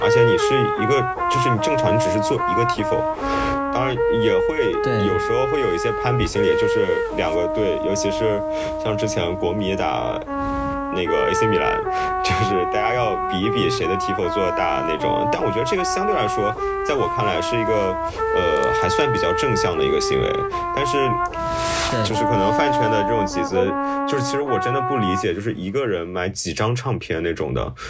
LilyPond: \new Staff \with { instrumentName = "trombone" } { \time 4/4 \tempo 4 = 76 ais'8 gis'8 fis'8 f'8 dis'4 f'8 dis'8 | cis'4 ais'4 gis'2 | ais'4 dis'2.~ | dis'4 cis'4 a'4 fis'4~ |
fis'4 g'8 fis'8 e'4 d'8 e'8 | fis'4 g'8 f'8 e'4 a'4~ | a'4 g'4 f'4 e'4 | d'4. cis'16 b16 cis'4 fis'4 | }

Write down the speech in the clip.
而且你是一个，就是你正常，你只是做一个 TIFO，当然也会有时候会有一些攀比心理，就是两个队，尤其是像之前国米打。那个 AC 米兰，就是大家要比一比谁的 TIFO 做的大那种，但我觉得这个相对来说，在我看来是一个 呃还算比较正向的一个行为，但是，就是可能饭圈的这种集资，就是其实我真的不理解，就是一个人买几张唱片那种的，